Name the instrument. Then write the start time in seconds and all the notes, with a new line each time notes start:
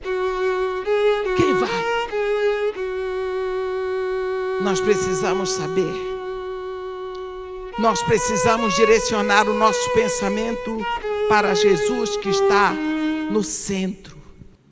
violin
0.04 F#4
0.85 G#4
1.25 F#4
1.66 A#4
2.10 G#4
2.75 F#4
7.72 A#4
8.16 B4
8.57 C#5
8.95 B4
10.79 A#4
11.02 G#4
12.23 G4
12.67 D#4